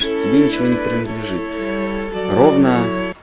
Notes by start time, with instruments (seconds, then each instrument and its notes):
0.00 cello A3, viola C#4, violin E4 A4
0.50 viola D4, violin B4
1.03 viola E4, violin A4 C#5
1.57 cello G3
2.11 cello F#3, viola F#4, violin D5
2.61 viola E4, violin C#5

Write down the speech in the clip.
что тебе ничего не принадлежит. Ровно